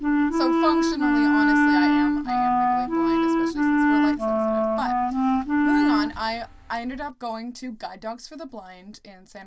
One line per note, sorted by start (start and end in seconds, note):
0.00 0.30 D4
0.30 0.94 E4
0.96 2.23 D4
2.23 2.87 B3
2.87 3.52 E4
3.52 4.16 D4
4.16 4.80 A3
4.80 5.10 B3
5.10 5.43 C4
5.45 6.10 D4